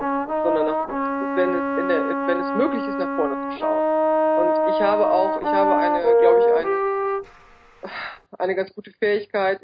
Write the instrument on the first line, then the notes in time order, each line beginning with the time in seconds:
trombone
0.00 C#4
0.28 D#4
0.89 C#4
3.60 D#4
5.44 D4
6.01 A#3
6.62 G4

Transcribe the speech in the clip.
sondern nach, wenn es in der, wenn es möglich ist, nach vorne zu schauen. Und ich habe auch, ich habe eine, glaube ich, ein, eine ganz gute Fähigkeit.